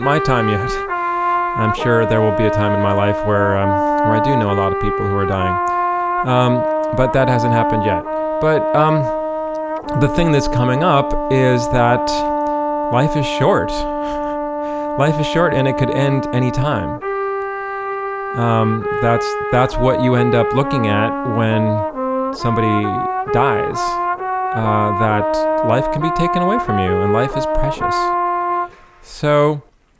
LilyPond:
\new Staff \with { instrumentName = "trombone" } { \time 4/4 \tempo 4 = 67 g'4 f'4 dis'2 | d'4 g'4 f'4 dis'4 | d'4 dis'2 d'4~ | d'1~ |
d'2. g'4~ | g'4 gis'4 dis'8 gis'8 cis'4 | dis'8 c'8 f'8 fis'8 gis'8 f'8 fis'8 f'8 | dis'4 f'8. fis'16 gis'8 dis'8 f'4 | }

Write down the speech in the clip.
my time yet. I'm sure there will be a time in my life where um, where I do know a lot of people who are dying, um, but that hasn't happened yet. But um, the thing that's coming up is that life is short. Life is short, and it could end any time um, that's that's what you end up looking at when somebody dies. Uh, that life can be taken away from you, and life is precious. So,